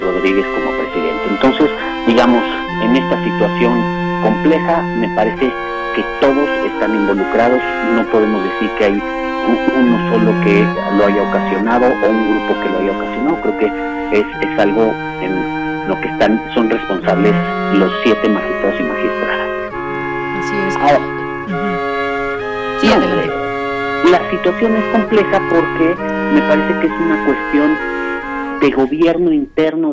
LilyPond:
<<
  \new Staff \with { instrumentName = "trumpet" } { \time 4/4 \tempo 4 = 67 e''4 f''4 g''4 a''4~ | a''2 g''2 | f''4 g''2 gis''4 | ais''4 gis''8 g''8 f''2 |
g''2. f''4 | dis''2 cis''2 | f''4 gis''4 f''4 dis''4 | cis''4 dis''4 c''4 ais'8 c''16 cis''16 | }
  \new Staff \with { instrumentName = "oboe" } { \time 4/4 c''1~ | c''2 cis''4 c''8 ais'8 | gis'4 cis''4 c''4. cis''8~ | cis''4 c''2 ais'4~ |
ais'2~ ais'8 dis''8 cis''4~ | cis''4 c''4 gis'2 | cis''4 dis''4 cis''4. c''8 | gis'4 ais'4 gis'2 | }
  \new Staff \with { instrumentName = "clarinet" } { \time 4/4 g'4 a'4 e'4 f'4~ | f'2. e'4 | f'2 e'4 f'4 | ais4 dis'2 d'4 |
dis'2. gis'4~ | gis'8 fis'16 f'16 fis'4 f'2 | gis'2.~ gis'8 fis'8 | f'4 dis'2 f'8 cis'8 | }
  \new Staff \with { instrumentName = "cello" } { \time 4/4 c'4 a4 c'4 f4~ | f2 ais4 c'8 cis'8~ | cis'8 c'8 ais4 c'4 f4 | g4 gis2 ais4 |
dis2. f8 fis8 | gis2 cis2 | cis'4 c'4 cis'4 gis4 | cis4 g4 gis8 ais8 cis'8 ais8 | }
>>